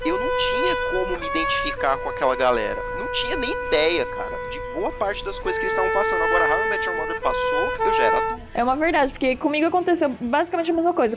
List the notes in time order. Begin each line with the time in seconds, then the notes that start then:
0.00 B4
1.20 C#5
1.77 B4
5.44 A4
7.22 B4
7.78 A4